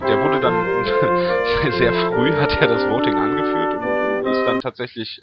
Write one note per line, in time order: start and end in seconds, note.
0.00 0.43 C4
0.00 0.42 E4
0.00 0.43 G4
0.00 1.28 C5
0.43 0.65 F3
0.43 1.91 F4
0.43 0.62 A4
0.62 0.84 G3
0.62 0.83 A#4
0.84 1.05 A3
0.84 1.46 C5
1.06 1.27 F3
1.28 1.71 A#3
1.28 1.68 D5
1.46 1.67 A#4
1.68 2.12 F3
1.68 2.53 A4
1.68 2.10 C5
1.91 2.12 E4
2.11 2.33 G3
2.11 4.22 D4
2.11 2.95 A#4
2.34 2.55 A3
2.55 2.75 A#3
2.55 2.94 G4
2.75 2.96 C4
2.94 3.80 D4
2.94 3.79 F#4
2.94 3.80 A4
3.80 4.24 B3
3.80 4.60 G4
3.80 4.22 D5
4.22 4.60 C4
4.22 4.60 D#5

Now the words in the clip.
der wurde dann sehr früh, hat er das Voting angeführt und, und ist dann tatsächlich